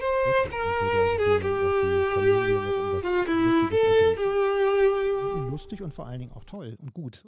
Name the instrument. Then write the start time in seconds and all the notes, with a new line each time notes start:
violin
0.00 C5
0.51 A#4
1.17 G#4
1.42 G4
3.02 F4
3.26 E4
3.71 A4
4.16 G4